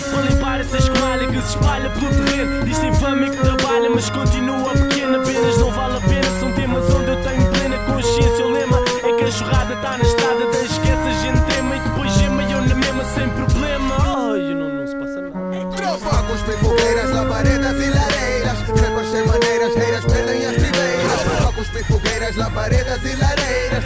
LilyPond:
\new Staff \with { instrumentName = "bassoon" } { \time 4/4 \tempo 4 = 90 cis'4 c'4 gis4 cis'4 | dis'8 cis'8 c'8 ais8 gis4 cis'8 c'8 | ais8 gis8 fis4 f4 fis8 gis8 | ais4 b8 ais8 gis4 ais4 |
dis'2 g4 gis4~ | gis4 cis'2 fis4 | gis4 ais8 c'8 cis'4 gis4 | a4 ais4 ais,4 f4 | }